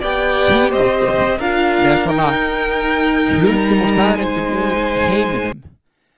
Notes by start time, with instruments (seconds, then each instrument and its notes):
0.00 cello B3, viola G4, violin D5 G5
0.69 cello C4, violin C5 D#5
1.38 cello D4, viola F4, violin A#4 F5
2.08 viola D#4, cello D#4, violin G5
3.45 cello G3, violin A#5
4.15 cello G#3, violin C5 G#5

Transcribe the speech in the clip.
sína okkur með svona hlutum og staðrindum úr heiminum